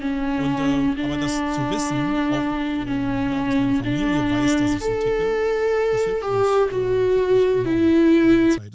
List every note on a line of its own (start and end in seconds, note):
0.00 0.95 C#4
0.97 2.86 D4
2.86 3.81 C#4
3.84 4.80 D4
4.80 6.21 A4
6.21 6.69 G4
6.71 7.65 F#4
7.65 8.58 E4